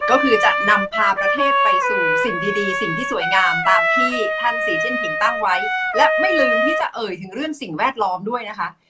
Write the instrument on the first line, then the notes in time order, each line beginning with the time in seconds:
trumpet
0.00 D5
0.92 E5
1.16 D5
1.37 C#5
1.81 B4
2.26 C#5
3.20 F#5
3.64 E5
4.10 D#5
5.48 F#5
5.93 D#5